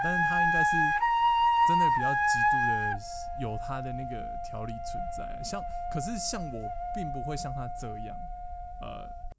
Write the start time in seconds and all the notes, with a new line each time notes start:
0.00 G#5
0.99 A#5
1.98 G#5
2.93 F5